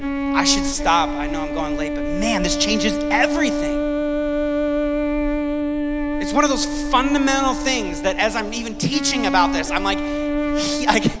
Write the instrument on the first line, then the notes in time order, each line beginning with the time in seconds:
viola
0.00 C#4
0.77 D4
8.90 C#4
9.66 D4